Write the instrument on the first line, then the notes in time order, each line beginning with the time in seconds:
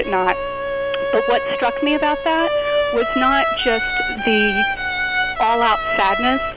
violin
0.02 C#5
2.38 D5
2.99 E5
3.58 F#5
4.17 G5
4.76 F#5
5.35 E5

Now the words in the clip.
it not? But what struck me about that was not just the all out sadness